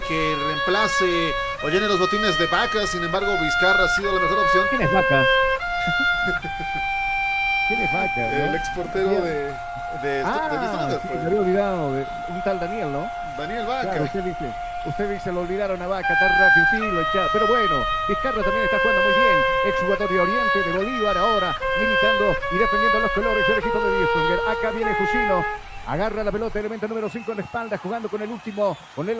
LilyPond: \new Staff \with { instrumentName = "oboe" } { \time 4/4 \tempo 4 = 75 cis''2 dis''2 | f''4 cis''4 c''4 f''4 | g''2. f''4~ | f''1~ |
f''1 | g''4 dis''2 c''4~ | c''4 cis''4 dis''4 c''4 | cis''4 c''8 ais'4. gis'4 | }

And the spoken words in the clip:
que reemplace o llene los botines de vaca, sin embargo Vizcarra ha sido la mejor opción. ¿Quién es vaca? ¿Quién es vaca? El exportero de, de, ah, de, sí, había olvidado de un tal Daniel, ¿no? Daniel Vaca. Claro, usted dice. Usted dice, lo olvidaron a Vaca tan rápido, sí. Pero bueno, Vizcarra también está jugando muy bien. Exjugador de Oriente de Bolívar ahora, militando y defendiendo los colores del equipo de Diestronger. Acá viene Jusino. Agarra la pelota, elemento número 5 en la espalda, jugando con el último, con el